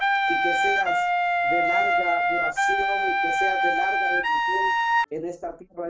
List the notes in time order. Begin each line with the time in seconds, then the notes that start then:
0.00 G5
0.85 F5
2.56 G5
4.23 A#5